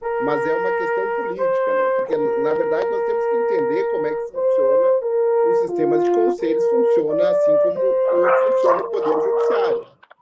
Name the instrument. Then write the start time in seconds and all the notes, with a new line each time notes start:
horn
0.01 A#4
1.37 C5
2.08 A#4
4.34 C5
5.02 A#4
5.68 F4
6.38 A#4
7.09 D5
7.75 C5
8.80 A#4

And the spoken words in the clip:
Mas é uma questão política, né? Porque, na verdade, nós temos que entender como é que funciona os sistemas de conselhos funcionam assim como funciona o Poder Judiciário.